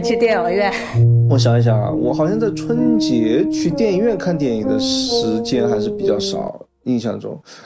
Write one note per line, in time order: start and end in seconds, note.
0.00 0.92 A#3
0.92 1.84 A#2
1.84 2.76 D#3
2.76 3.68 D#4
3.69 4.62 C#4
4.62 5.08 C4
5.08 5.53 A#3
5.53 6.00 G#3
6.00 6.46 G3